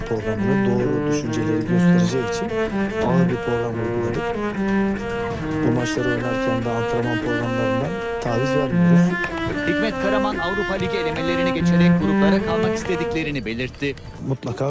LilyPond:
\new Staff \with { instrumentName = "cello" } { \time 4/4 \tempo 4 = 145 ais8 a8 g4 d4 dis4 | f4 ais4 a8 g8 a8 f8 | ais4 ais,4 ais8 gis8 g4 | ais4 dis4 dis'8 d'8 c'4 |
ais4 dis'8 d'8 c'4 ais4 | c'4 f4 f'8 e'8 d'4 | c'4 f'4 ais4 c'4 | f4 g4 a4 ais4 | }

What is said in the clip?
programını, doğru düşünceleri göstereceği için ağır bir program uyguladık. Bu maçları oynarken de antrenman programlarından taviz vermiyoruz. Hikmet Karaman Avrupa Ligi elemelerini geçerek gruplara kalmak istediklerini belirtti. Mutlaka